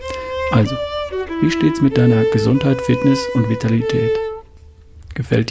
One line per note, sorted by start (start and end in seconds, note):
0.00 0.63 C5
0.65 1.11 D5
1.11 1.27 F#4
1.28 1.90 E4
1.90 2.53 A4
2.53 3.78 B4
3.78 4.41 A4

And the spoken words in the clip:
Also, wie steht's mit deiner Gesundheit, Fitness und Vitalität? Gefällt